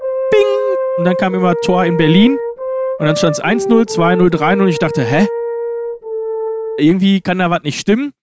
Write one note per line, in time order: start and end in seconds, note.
0.00 1.28 C5
1.28 2.56 A#4
2.57 2.99 C5
2.99 3.42 D5
3.42 3.85 G4
3.86 4.29 A4
4.30 6.01 A#4
6.02 6.87 A4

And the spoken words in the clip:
bing, und dann kam immer Tor in Berlin und dann stand es 1-0, 2-0, 3-0 und ich dachte, hä? Irgendwie kann da was nicht stimmen.